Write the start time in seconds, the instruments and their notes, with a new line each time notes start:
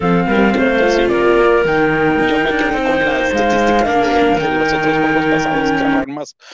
0.00 cello F3, viola C4, clarinet A4, flute F5
0.26 cello G3, clarinet A#4
0.56 cello A3, clarinet C5
0.81 viola F4
1.08 cello A#3, clarinet A#4, flute D5
1.64 cello D#3, viola D#4, flute G5
2.19 cello D#4
2.50 cello D4
2.72 cello C4, clarinet C5
3.02 cello A#3
3.32 cello G#3, flute F5
3.84 cello A#3, viola D4, clarinet A#4
4.37 cello D#3, viola D#4, flute G5
5.52 viola C#4